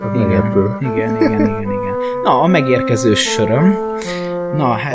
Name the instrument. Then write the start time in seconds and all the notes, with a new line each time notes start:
bassoon
0.00 G3
0.82 A3
1.64 B3
2.44 C4
3.24 A3
4.03 F3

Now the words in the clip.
Igen, igen, igen, igen, igen. Na, a megérkező söröm. Na, hát...